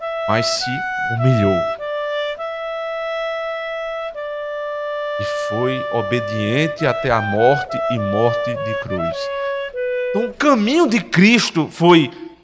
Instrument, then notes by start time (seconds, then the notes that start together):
clarinet
0.00 E5
0.59 F#5
1.18 E5
1.78 D5
2.37 E5
4.14 D5
6.78 E5
7.08 G5
7.36 F#5
7.68 E5
7.96 D5
8.54 C#5
8.88 D5
8.97 E5
9.12 C#5
9.73 B4